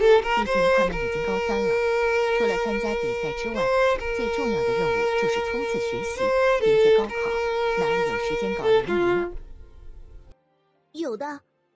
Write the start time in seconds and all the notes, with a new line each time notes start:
0.00 A4
0.23 A#4
0.45 C5
0.91 A#4
3.54 C5
3.99 A#4
6.16 C5
6.60 A4
7.08 A#4
8.62 A4
8.88 F4